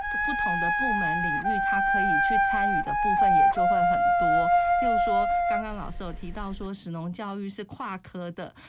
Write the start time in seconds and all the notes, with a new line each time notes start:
0.00 G#5
1.43 G5
2.85 G#5
3.18 G5
3.55 F5